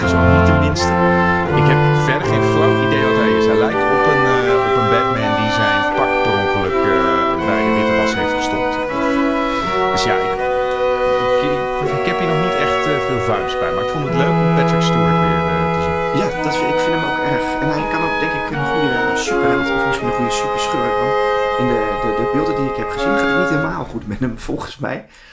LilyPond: <<
  \new Staff \with { instrumentName = "oboe" } { \time 4/4 \tempo 4 = 81 f'4 a'4 b'4 c''4~ | c''4 d''4 e''4 fis''4 | g''4 e''4 fis''2 | e''2 dis''2 |
e''2 dis''4 e''4~ | e''2 fis''2 | gis''4 fis''4 f''4 dis''4~ | dis''2. f''4 | }
  \new Staff \with { instrumentName = "violin" } { \time 4/4 c'4 f'2 g'4 | a'4 g'2 d''4 | g'2 c''4 b'4~ | b'4 ais'4 b'2 |
cis''2 b'2~ | b'1~ | b'4 ais'4 gis'8 ais'8 c''4~ | c''2. cis''4 | }
  \new Staff \with { instrumentName = "saxophone" } { \time 4/4 a4 c'4 d'4 e'4~ | e'4 d'4 c'4 d'4~ | d'4 e'2 dis'4 | e'4 fis'2.~ |
fis'2. gis'4~ | gis'2 dis'2~ | dis'4 cis'8 dis'8 f'8 g'8 gis'4~ | gis'1 | }
  \new Staff \with { instrumentName = "double bass" } { \time 4/4 f,4 f4 d4 a,4 | a4 b4 c'2 | b4 c'4 a4 b4 | cis'4 fis4 b2 |
ais2 b4 e4~ | e2 b2 | gis4 ais8 c'8 cis'4 gis4~ | gis2. cis'4 | }
>>